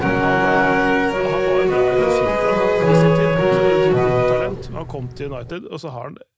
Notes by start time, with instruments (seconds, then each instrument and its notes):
0.00 double bass F#3, viola C#4, violin A#4, clarinet F#5
1.11 viola F#4, clarinet C#5
1.68 double bass B3, violin B4, clarinet D#5
1.97 double bass A#3
2.25 double bass G#3, viola G#4
2.53 double bass F#3
2.81 double bass E3, clarinet C#5
3.35 double bass F#3, viola F#4, violin A#4
3.92 double bass B2, violin B4, clarinet D#5